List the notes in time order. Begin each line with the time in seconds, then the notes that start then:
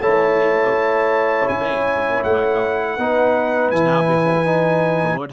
0.00 A3 E4 C#5 A5
1.48 C#4 G#5
2.23 A3 F#5
2.97 B3 D#4 B4
3.70 E3 E4 G#5
4.45 D#4